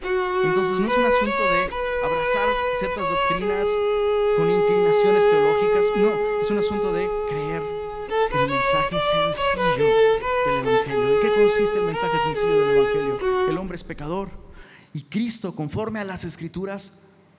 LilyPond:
\new Staff \with { instrumentName = "violin" } { \time 4/4 \tempo 4 = 141 fis'2 b'4 cis''4 | b'2. cis''4 | gis'1~ | gis'1~ |
gis'2. a'8 b'8 | cis''4 d''4 cis''8 b'8 a'4 | b'4 a'8 gis'2~ gis'8 | ais'4 gis'2 fis'4 | }